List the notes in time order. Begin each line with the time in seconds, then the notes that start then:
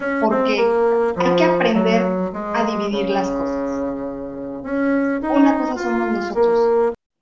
0.00 C#4
0.30 C4
0.56 A#3
1.15 F3
1.73 F#3
2.32 G#3
2.90 C#3
4.63 C#4
5.21 D#4
5.75 F4
6.34 A#3